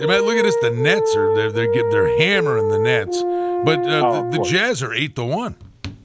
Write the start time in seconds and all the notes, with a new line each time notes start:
0.00 A#4
0.76 A4
1.53 A#4
2.31 A4
3.06 F4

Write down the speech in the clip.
I mean, look at this. The Nets are they're they're, get- they're hammering the Nets, but uh, Oh, the, the. Jazz are eight to one.